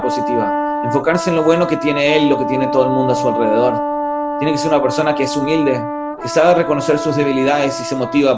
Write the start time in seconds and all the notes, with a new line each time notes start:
0.00 D4
1.06 E4
2.04 D4
6.20 E4